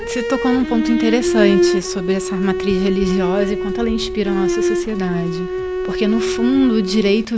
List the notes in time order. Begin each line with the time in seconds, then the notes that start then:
0.00 A#4
0.61 D#4
1.20 F4
1.82 F#4
4.23 F4
4.89 F#4